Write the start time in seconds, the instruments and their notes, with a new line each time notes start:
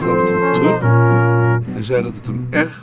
0.00 tuba F3, trombone C4, horn A4, trumpet C5
0.39 trombone C#4
0.63 trombone D#4
0.80 tuba A#2, trombone C#4, horn F4, trumpet A#4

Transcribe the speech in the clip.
gaf het hem terug en zei dat het hem erg